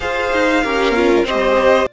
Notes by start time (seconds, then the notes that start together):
0.00 F4 G#4 C5 F5
0.32 D#4
0.63 C#4 G4 A#4
0.94 F4
1.24 C4 G4 C5 D#5